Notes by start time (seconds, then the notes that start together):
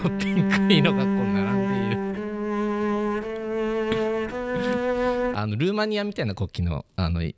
0.00 G3
2.15 G#3
3.22 A3
4.30 B3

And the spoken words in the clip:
ピンク色がこう並んでいる。あのルーマニアみたいな国旗のあの